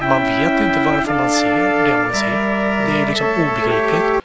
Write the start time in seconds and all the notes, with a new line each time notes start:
0.00 C#4 E4 E5 G5
1.03 D4 A4 D5 F5
2.10 G3 A#4 E5
3.14 A3 A4 C#5
3.70 G4